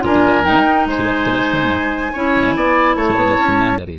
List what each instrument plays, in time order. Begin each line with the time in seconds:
0.00 bassoon D4, clarinet F4, oboe A#4, flute G#5
0.45 bassoon D#4, clarinet D#4, flute G5
0.86 bassoon G#3, oboe C5, flute G#5
2.12 bassoon C#4, clarinet E4, oboe C#5
2.55 bassoon B3, oboe D5
2.95 bassoon A3, oboe C#5, flute A5
3.15 bassoon B3
3.38 bassoon C#4